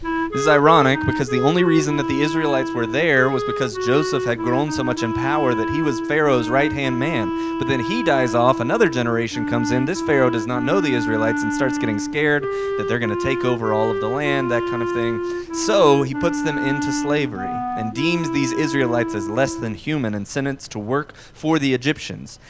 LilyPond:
\new Staff \with { instrumentName = "clarinet" } { \time 4/4 \tempo 4 = 97 e'8 gis'8 a'8 dis'8 gis'8 fis'8 e'4~ | e'4 gis'4 fis'4 e'8 dis'8 | e'2 dis'4 e'4~ | e'2. d'4 |
e'4 d'2. | g'4 f'4 g'4 f'4~ | f'4 e'4 d'2 | b4 e'2. | }